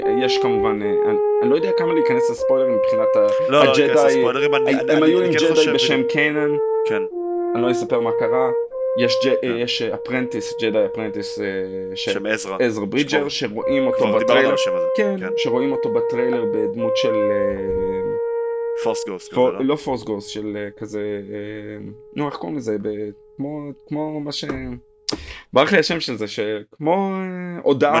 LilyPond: \new Staff \with { instrumentName = "horn" } { \time 4/4 \tempo 4 = 76 g'4 gis'4 ais'4 c''4~ | c''8 ais'4 a'8 ais'2 | a'4 f'4 ais'4 c''4 | ais'1~ |
ais'4~ ais'16 c''2 ais'8.~ | ais'4~ ais'16 c''4 ais'4.~ ais'16~ | ais'16 gis'2.~ gis'8.~ | gis'1 | }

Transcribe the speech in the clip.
יש כמובן אה, אני, אני לא יודע כמה להיכנס לספוילרים מבחינת לא, לא הג'די. לא, אני, הם אני, היו אני, עם כן ג'די בשם קיינן כן. אני לא אספר מה קרה. יש, כן. יש apprentice ג'די apprentice שם עזרא. עזרא ברידג'ר שרואים אותו בטריילר. כן, כן. שרואים אותו בטריילר בדמות של Force ghost לא? Force ghost של כזה נו איך קוראים לזה כמו כמו מה ש... ברח לי השם של זה שכמו אה, הודעה.